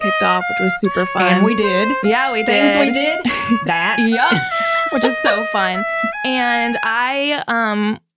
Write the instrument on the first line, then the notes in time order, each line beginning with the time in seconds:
trumpet
0.00 D#5
0.40 F5
0.83 C#5
1.63 C5
2.03 F5
3.27 C#5
3.68 G#5
4.10 F#5
4.50 E5
4.90 D#5
5.73 E5
6.12 G#5